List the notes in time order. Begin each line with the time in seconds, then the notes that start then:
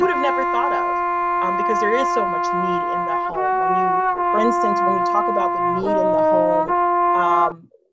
0.00 F4
3.34 F#4
4.16 F4
5.85 D#4
6.67 F4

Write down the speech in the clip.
would have never thought of um, because there is so much need in the home. When you, for instance, when you talk about the need in the home, um,